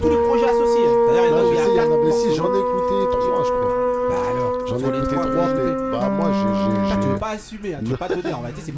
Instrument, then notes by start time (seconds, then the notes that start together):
bassoon
0.00 A#3
2.38 B3
4.82 C4
5.98 G3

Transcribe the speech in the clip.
tous les projets associés. Hein. Il y, bah, y en avait 6, j'en ai écouté 3, je crois. Bah alors J'en ai écouté 3, mais bah moi j'ai. Tu pas assumer, hein, tu veux pas donner, on va dire.